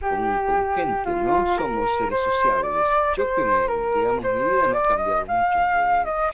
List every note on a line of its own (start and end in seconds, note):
0.01 1.05 G4
1.05 1.57 F4
1.57 2.10 A#4
2.10 2.62 C5
2.62 3.15 D5
3.17 3.67 C5
3.67 4.20 A#4
4.23 4.73 C5
4.73 4.97 D5
4.97 5.23 D#5
5.27 6.04 F5
6.04 6.31 D#5